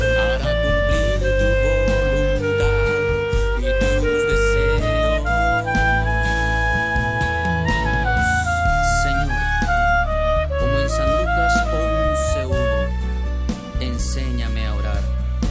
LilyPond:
\new Staff \with { instrumentName = "clarinet" } { \time 4/4 \tempo 4 = 149 c''4 d''2 c''4~ | c''2 ais'2~ | ais'4 c''4 ais'2 | dis''4 f''4 g''4 gis''4~ |
gis''2. ais''8 gis''8 | fis''4 f''2 gis''4 | f''4 dis''4 cis''4 dis''4 | f''4 dis''2 cis''4 | }